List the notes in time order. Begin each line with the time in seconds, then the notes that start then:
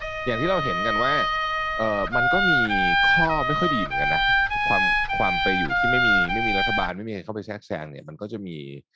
0.00 D#5
2.11 F5
2.68 G5
3.28 D#5
3.90 G5
4.49 G#5
5.08 G5
5.69 F5
6.28 G5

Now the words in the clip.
อย่างที่เราเห็นกันว่าเออมันก็มีข้อไม่ค่อยดีเหมือนกันนะความความไปอยู่ที่ไม่มีไม่มีรัฐบาลไม่มีใครเข้าไปแทรกแซงเนี่ย มันก็จะมี